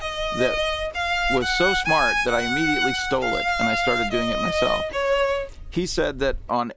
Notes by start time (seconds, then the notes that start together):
0.00 D#5
0.94 F5
1.41 F#5
1.85 G#5
2.27 F#5
3.21 F5
4.10 D#5
4.92 C#5